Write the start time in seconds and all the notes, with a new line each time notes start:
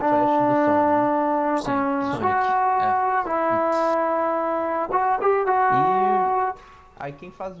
0.00 D4
1.66 C#4
2.22 F#4
3.25 E4
4.91 F#4
5.21 G4
5.46 F#4